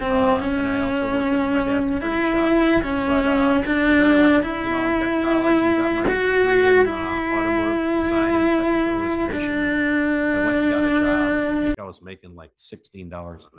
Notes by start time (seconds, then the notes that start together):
0.00 C4
0.39 C#4
2.01 E4
2.82 C#4
3.65 D4
4.42 E4
6.08 F#4
6.85 E4
9.32 D4